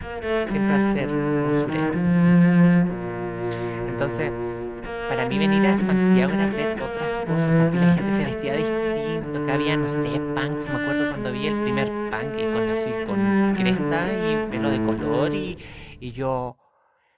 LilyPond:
\new Staff \with { instrumentName = "cello" } { \time 4/4 \tempo 4 = 124 ais8 a8 g4 d4. dis8 | f2 ais,2~ | ais,2 ais4 g4 | fis4 g8 a8 ais4 e4 |
f8 g8 a2 d4~ | d2 d'4 gis4~ | gis4 a2 g4 | fis8 d8 a4 a,4 d4 | }